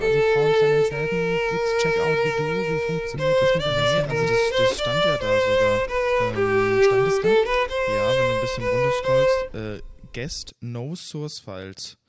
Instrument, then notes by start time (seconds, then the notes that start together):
violin
0.00 A4
0.90 A#4
3.18 C5
3.59 D5
4.09 A#4
4.51 C5
4.78 D5
5.19 C5
5.87 B4
6.35 G4
7.23 A4
7.45 B4
7.69 C5
8.59 B4
9.02 C5